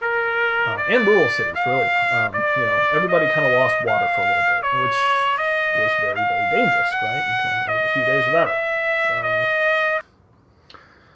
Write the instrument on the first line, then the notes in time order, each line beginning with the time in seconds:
trumpet
0.01 A#4
0.77 D5
1.54 F5
2.33 D5
3.08 D#5
3.86 F5
4.62 C#5
5.37 D#5
6.15 F5
6.91 F#5
7.68 D#5
8.45 E5
9.23 D#5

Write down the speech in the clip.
uh, and rural cities, really, um, you know, everybody kind of lost water for a little bit, which was very, very dangerous, right? You can only live a few days without it. Um,